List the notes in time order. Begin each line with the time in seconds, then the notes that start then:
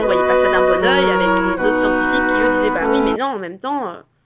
0.00 B3 F#4 B4 D#5
0.80 F#3 A#4 C#5
1.20 E4
1.56 B2 D#4 F#4 B4
2.38 B3
2.78 A3 C#4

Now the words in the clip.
ne voyaient pas ça d'un bon oeil, avec les autres scientifiques qui eux disaient, bah oui, mais non, en même temps, euh,